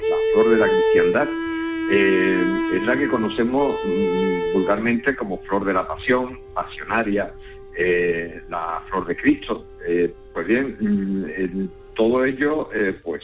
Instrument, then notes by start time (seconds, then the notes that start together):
violin
0.00 A4
1.18 E4
3.57 A4
4.74 G4